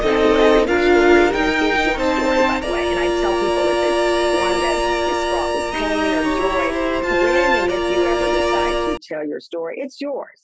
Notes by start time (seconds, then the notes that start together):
0.00 C4 D#4 A4 D#5
0.67 D4 F4 A#4 F5
1.32 D#4 G5
1.96 C4 C5 A5
2.61 A#3 F4 D5 A#5
5.71 D#4 G4 D#5
6.23 C#5
6.37 E4
6.73 C5
7.01 F4 A5
7.68 A#3 D5 A#5